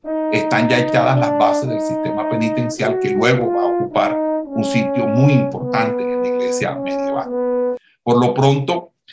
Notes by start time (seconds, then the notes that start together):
0.04 D#4
1.12 D4
1.65 D#4
2.78 F#4
3.34 F4
3.91 D#4
4.44 C#4
5.56 B3
6.68 C#4
7.23 B3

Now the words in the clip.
están ya echadas las bases del sistema penitencial que luego va a ocupar un sitio muy importante en la iglesia medieval. Por lo pronto,